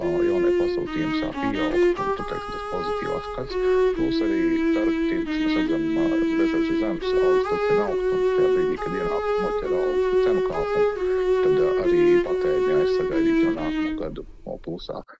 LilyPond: \new Staff \with { instrumentName = "viola" } { \time 4/4 \tempo 4 = 137 f'2 dis'4 cis'8 dis'8 | f'8 g'8 gis'2. | fis'4 e'2. | dis'4 e'2. |
fis'4 gis'4 fis'2 | gis'2 fis'2 | gis'4 fis'2 f'4 | fis'2 e'4 dis'4 | }